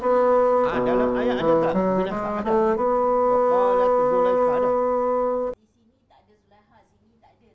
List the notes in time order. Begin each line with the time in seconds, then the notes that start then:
0.00 B3
0.70 B2
1.39 E3
1.73 F#3
2.09 G#3
2.43 A3
2.76 B3